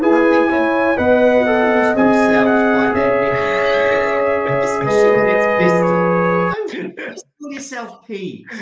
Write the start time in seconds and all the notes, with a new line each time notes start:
0.00 E4 G#4 B4 G#5
0.49 E4 C#5
0.96 B3 B4 D#5 F#5
1.46 A4
1.94 C4 G#4 G#5
2.45 F#5
2.93 C#4 C#5 E5
4.84 G#3 B4 D#5
5.57 F3
5.82 C#5